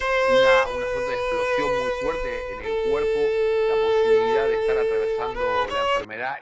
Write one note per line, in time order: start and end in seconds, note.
0.00 0.65 C5
0.65 2.60 B4
2.63 5.34 A4
5.34 5.67 B4
5.69 6.02 C#5